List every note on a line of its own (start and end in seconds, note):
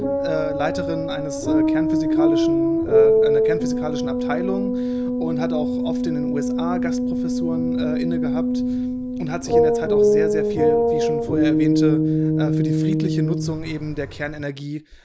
0.00 1.43 C#4
1.45 2.15 D#4
2.15 2.86 E4
2.89 3.59 A3
3.59 9.48 B3
9.49 9.85 A#3
9.85 10.56 G#3
10.56 11.28 A#3
11.28 13.43 D#3